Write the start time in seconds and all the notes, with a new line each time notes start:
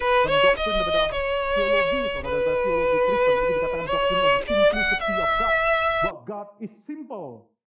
0.00 B4
0.27 C#5
0.56 D#5
1.11 C#5
2.24 B4
3.86 C#5
4.47 D5
4.72 F#5
5.00 E5